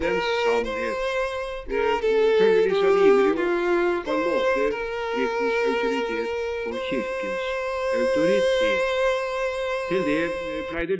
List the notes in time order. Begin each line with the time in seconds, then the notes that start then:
0.01 A#4
0.64 C5
1.70 A#4
2.01 A4
2.68 G4
3.36 F4
4.05 C5
4.70 A#4
6.71 C5